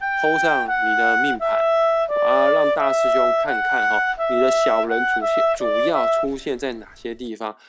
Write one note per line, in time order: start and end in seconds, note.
0.00 0.67 G5
0.67 1.36 F#5
1.39 2.08 E5
2.08 2.77 D5
2.77 3.46 E5
3.46 4.16 F#5
4.17 4.86 E5
4.87 5.21 F#5
5.21 5.56 E5
5.59 5.92 D5
5.92 6.27 E5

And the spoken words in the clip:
，PO 上你的命盘。啊，让大师兄看看哈，你的小人出现主要出现在哪些地方？